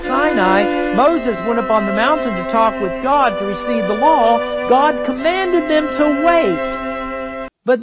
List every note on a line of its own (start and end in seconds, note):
0.00 1.02 D4
0.00 1.03 F4
0.00 1.04 B4
0.00 1.04 F5
1.02 3.09 C4
1.02 7.48 G4
1.02 3.10 C5
1.02 3.11 E5
3.10 5.17 B3
3.10 5.17 D5
5.17 7.48 C4
5.17 7.48 C5
5.17 7.48 E5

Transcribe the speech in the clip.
Sinai, Moses went up on the mountain to talk with God to receive the law. God commanded them to wait. But